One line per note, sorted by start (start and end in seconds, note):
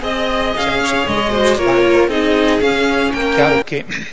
0.00 0.53 C4
0.00 1.29 G#4
0.00 0.80 D#5
0.00 0.55 D#5
0.56 1.06 C#4
0.56 1.07 F5
0.80 1.31 C#5
1.06 1.57 G#3
1.06 1.57 D#5
1.31 1.57 F#4
1.31 1.57 C5
1.57 2.08 A#3
1.57 2.09 F4
1.57 2.09 A#4
1.57 2.09 C#5
2.08 2.59 C4
2.08 2.60 D#4
2.08 3.12 G#4
2.08 2.60 D#5
2.60 3.62 C#4
2.60 3.12 C#4
2.60 3.12 F5
3.12 3.62 A#3
3.12 3.62 A#4
3.12 3.62 G5